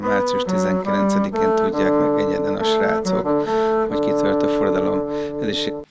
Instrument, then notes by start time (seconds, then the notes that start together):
bassoon
0.02 B3
0.46 F#3
0.84 G3
1.32 A3
1.71 D3
2.59 A3
3.04 F#3
3.23 D3
3.45 A3
3.88 D3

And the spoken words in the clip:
március 19-én tudják meg egyeden a srácok, hogy kitört a forradalom. Ez is,